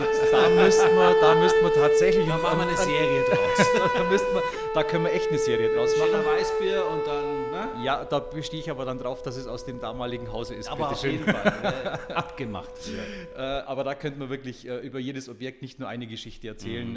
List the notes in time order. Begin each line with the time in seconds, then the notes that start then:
0.00 A4
2.26 B4
4.54 A4
7.92 B4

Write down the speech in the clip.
also da müssten wir, da müssten wir tatsächlich, da machen wir eine Serie draus. da, müssten wir, da können wir echt eine Serie draus Schöner machen. Weißbier und dann, ne? Ja, da bestehe ich aber dann drauf, dass es aus dem damaligen Hause ist. Aber auf jeden Fall äh, abgemacht. Äh, aber da könnte man wirklich äh, über jedes Objekt nicht nur eine Geschichte erzählen.